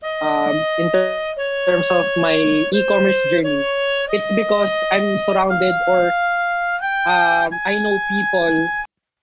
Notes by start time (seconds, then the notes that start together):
0.02 D#5
1.36 C#5
2.72 C5
3.43 C#5
4.08 D#5
5.49 F5
6.80 G5
7.50 G#5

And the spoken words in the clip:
um, in ter- terms of my e-commerce journey it's because I'm surrounded or um, I know people